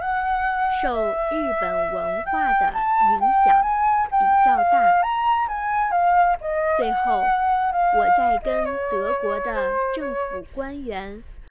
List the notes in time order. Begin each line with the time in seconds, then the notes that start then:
0.00 F#5
0.92 E5
2.25 G5
2.73 A5
3.20 G5
3.62 G#5
4.11 G5
4.57 F5
5.02 A#5
5.48 G#5
5.91 F5
6.40 D#5
6.81 F#5
7.72 F5
8.42 D#5
8.65 C#5
9.54 C5
9.99 C#5